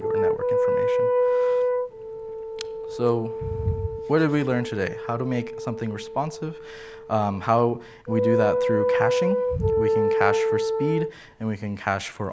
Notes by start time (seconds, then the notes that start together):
0.00 A4
0.38 B4
1.91 A4
8.06 B4
9.60 A4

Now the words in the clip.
your network information. So what did we learn today? How to make something responsive, um, how we do that through caching. We can cache for speed, and we can cache for